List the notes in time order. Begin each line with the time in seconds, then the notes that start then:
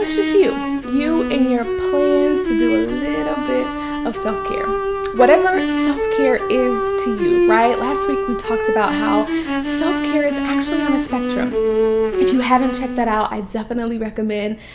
0.00 D#4
0.39 C#4
0.83 B3
1.63 F#4
2.45 E4
2.89 D4
4.14 G4
5.16 F#4
5.53 D4
5.96 A4
6.38 G4
7.18 F4
7.60 G4
8.43 A4
8.85 D4
9.26 E4
9.45 C#4
9.63 D4
10.28 C#4
10.64 D4
11.09 B3
11.51 A3
12.13 F#3
12.33 B3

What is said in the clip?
it's just you, you and your plans to do a little bit of self care whatever self care is to you, right? Last week we talked about how self care is actually on a spectrum. If you haven't checked that out, I definitely recommend